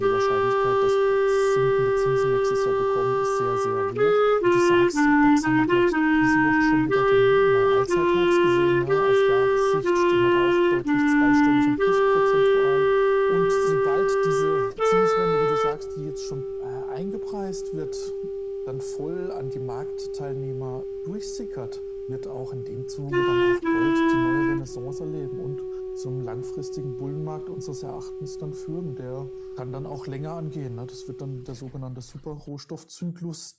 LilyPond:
\new Staff \with { instrumentName = "clarinet" } { \time 4/4 \tempo 4 = 61 g'1 | gis'8 f'8 d'8 dis'16 f'16 dis'4 g'4 | f'4 g'4 f'4 d'4 | g'2. a'4 |
g'1~ | g'2.~ g'8 f'8 | e'4 fis'2.~ | fis'1 | }